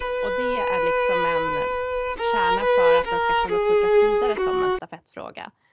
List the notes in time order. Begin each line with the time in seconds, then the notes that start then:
0.00 B4
2.18 A#4
2.60 B4
3.04 A#4
3.49 G#4
4.37 F#4